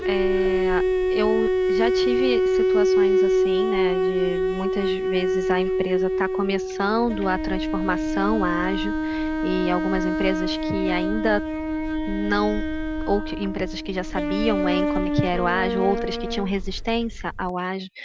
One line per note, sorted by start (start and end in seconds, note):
0.00 7.06 F#4
7.08 14.13 D#4
14.13 15.31 D4
15.32 16.49 A#3